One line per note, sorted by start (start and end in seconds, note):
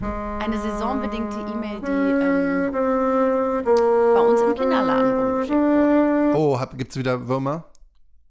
0.01 1.81 G#3
1.81 2.71 C#4
2.72 3.63 C4
3.64 4.55 A#3
4.56 5.47 C4
5.48 6.38 D4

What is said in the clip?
Eine saisonbedingte E-Mail, die ähm, bei uns im Kinderladen rumgeschickt wurde. Oh, hab, gibt's wieder Würmer?